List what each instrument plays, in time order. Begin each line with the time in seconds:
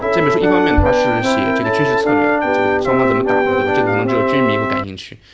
0.00 tuba C#4, trombone E4, horn A4, trumpet E5
0.40 tuba D4, trombone D4, trumpet F#5
0.78 tuba B3, horn B4
0.84 trumpet G5
1.21 tuba C4, trombone E4, horn C5
1.43 horn A#4
1.62 tuba C#4, horn A4, trumpet A5
2.02 tuba D4, trombone D4, trumpet F5
2.40 tuba B3, horn G4, trumpet G5
2.83 trombone C4, tuba C4, trumpet E5
3.24 tuba B3, trombone D4, trumpet G5
3.45 trombone C4
3.65 trombone D4
3.85 trumpet F5
4.03 tuba C4, trombone C4, trumpet E5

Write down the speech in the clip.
这本书一方面他是写这个军事策略，这个双方怎么打嘛，对吧？这个可能只有军迷会感兴趣。